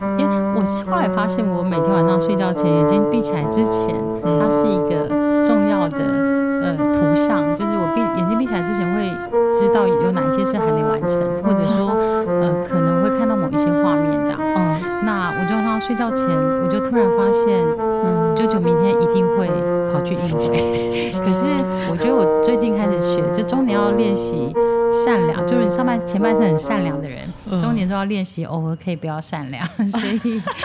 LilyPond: \new Staff \with { instrumentName = "bassoon" } { \time 4/4 \tempo 4 = 71 g4 fis4 e4 d4 | a,4 d4 d'4 cis'4 | d'4 e'4 f'4 ais4 | c'8 a8 f8 g8 a8 f8 c'4 |
d'4 dis'8 f'8 g'4 c'4 | ais4 a4 ais4 f4 | ais,4 fis4 dis4 f4 | ais,4 ais4 f4 dis8 cis8 | }